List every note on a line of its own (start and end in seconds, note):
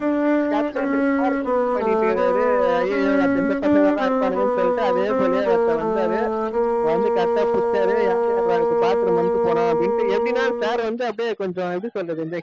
0.00 0.72 D4
0.74 1.44 C#4
1.44 1.79 B3
1.79 2.15 A3
2.15 2.87 B3
2.89 3.61 C#4
3.62 3.98 D4
3.98 4.33 C4
4.33 5.06 B3
5.08 5.44 C4
5.44 5.78 A#3
5.78 6.51 A3
6.52 10.85 A#3